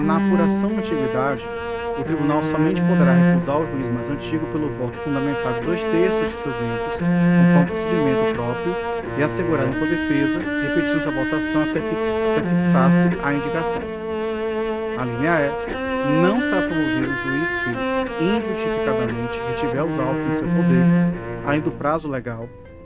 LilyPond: \new Staff \with { instrumentName = "cello" } { \time 4/4 \tempo 4 = 88 g4 a4 ais4 dis4 | f4 ais,2~ ais,16 ais8.~ | ais16 a4 ais4 f4 a8.~ | a16 ais4 ais,4 dis'4 d'8.~ |
d'16 dis'4 a4 f4 ais8.~ | ais16 a4.~ a16 ais4 c'4 | d'8 dis'8 f'4 c'8 ais8 a4 | ais4 dis4 f4 ais,4 | }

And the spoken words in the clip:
na apuração de antiguidade, o tribunal somente poderá recusar o juiz mais antigo pelo voto fundamental de dois terços de seus membros, conforme procedimento próprio, e assegurando por defesa, repetindo sua votação até, até fixar-se a indicação. A linha E. Não será promovido o juiz que, injustificadamente, retiver os autos em seu poder, ainda do prazo legal,